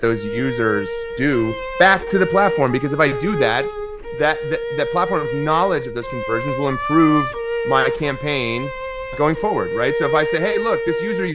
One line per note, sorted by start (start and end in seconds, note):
0.03 1.32 A#4
1.32 1.98 C5
2.01 2.67 A#4
2.67 4.00 G#4
4.03 6.02 A#4
6.02 6.68 C5
6.68 7.33 D5
7.33 7.99 A#4
8.01 9.33 C5
9.33 11.31 A#4